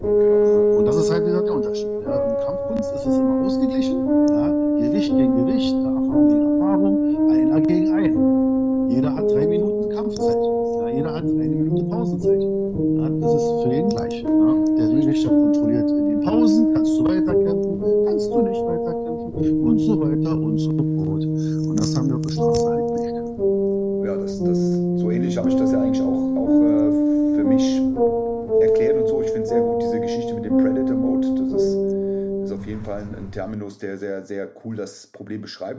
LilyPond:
\new Staff \with { instrumentName = "tuba" } { \time 4/4 \tempo 4 = 59 gis2 cis'4 c'4 | d'4 c'4 d'4 dis'4 | c'4 gis4 ais4 dis8 f8 | g8 dis8 ais4 dis'4 d'4 |
dis'4 g8 gis8 ais4 dis4~ | dis2 ais4 g4 | f4 c'4 d'4 c'8 ais8 | a4 ais4 c'4 g4 | }